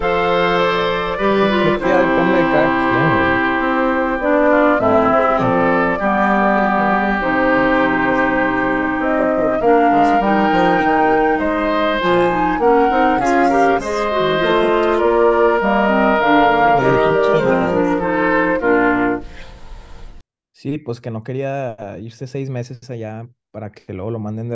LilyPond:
<<
  \new Staff \with { instrumentName = "flute" } { \time 4/4 \tempo 4 = 100 f''4 d''2 c''4~ | c''2. d''4 | e''4 d''2. | c''2. dis''4 |
f''4 g''2 dis''4 | gis''4 fis''4 f''4 dis''4~ | dis''4 d''4 dis''4 f''4 | dis''8 d''8 c''8 ais'8 c''4 ais'4 | }
  \new Staff \with { instrumentName = "oboe" } { \time 4/4 c''2 b'4 g'4~ | g'2.~ g'8 f'8 | e'4 a'4 g'2~ | g'1 |
ais'2. c''4~ | c''4 ais'4 gis'8 ais'8 c''4~ | c''4 ais'2.~ | ais'2 a'4 f'4 | }
  \new Staff \with { instrumentName = "clarinet" } { \time 4/4 a'2 g'8 f'8 e'4~ | e'2. d'4 | c'2 b2 | dis'1 |
d'4 dis'2. | f'8 dis'8 cis'8 dis'8 f'8 g'8 gis'8 fis'8 | f'2 ais8 c'8 d'8 ais8 | g'4 c'8 d'8 dis'4 d'4 | }
  \new Staff \with { instrumentName = "bassoon" } { \time 4/4 f2 g4 c4~ | c2 c'4 b4 | a8 c'8 f4 g2 | c2. c'4 |
ais8 gis8 g8 f8 dis4 gis4 | f4 ais8 c'8 cis'4 gis4 | a4 ais4 g4 d4 | dis4 f2 ais,4 | }
>>